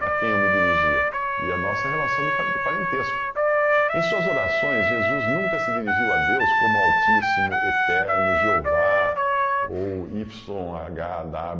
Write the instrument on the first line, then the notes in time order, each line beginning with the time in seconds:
trumpet
0.00 D5
1.12 C#5
3.35 D5
3.89 E5
5.86 F#5
6.39 A5
7.21 G5
7.50 F#5
8.07 E5
8.64 D5
9.15 C#5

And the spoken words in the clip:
a quem eu me dirigia e a nossa relação de parentesco. Em suas orações, Jesus nunca se dirigiu a Deus como Altíssimo, Eterno, Jeová ou YHWH,